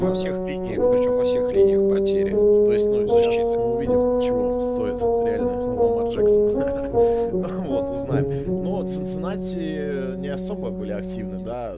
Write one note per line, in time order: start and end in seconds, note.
0.00 0.76 F#3
0.78 1.53 B3
1.53 2.30 G3
2.31 3.08 G#3
3.08 3.85 A#3
3.85 5.00 B3
5.00 5.38 A#3
5.38 5.77 B3
5.77 6.15 A#3
6.16 6.54 G#3
6.54 6.92 C#4
6.93 7.31 A#3
7.31 7.69 F#3
7.69 8.07 C#4
8.10 8.45 C#3
8.45 11.53 F#3